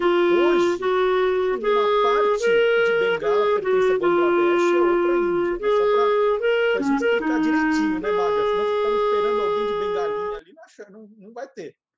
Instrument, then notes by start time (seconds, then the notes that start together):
clarinet
0.00 F4
0.78 F#4
1.61 G#4
2.39 A#4
3.20 G#4
3.61 F#4
3.99 F4
5.59 G#4
6.39 A#4
6.79 C#4
7.00 A#4
7.20 D#4
8.01 G#4